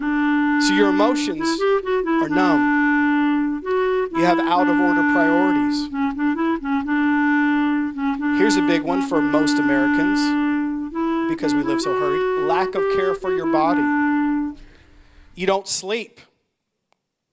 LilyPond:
\new Staff \with { instrumentName = "clarinet" } { \time 4/4 \tempo 4 = 132 d'2. e'8 g'8 | fis'8 e'8 d'2. | fis'4 e'4 d'2~ | d'4 cis'8 d'8 e'8 cis'8 d'4~ |
d'4. cis'8 d'4. cis'8 | d'1 | e'4 d'8 e'8 fis'2 | g'4 fis'8 e'8 d'2 | }